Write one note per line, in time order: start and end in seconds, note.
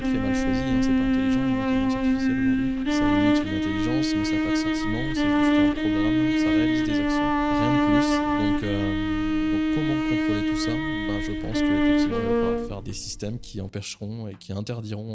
0.00 2.86 C4
2.86 3.43 D4
3.45 5.16 D#4
5.16 5.73 D4
5.76 6.88 D#4
6.88 8.61 D4
8.62 11.50 D#4
11.53 12.10 D4
12.10 12.67 A#3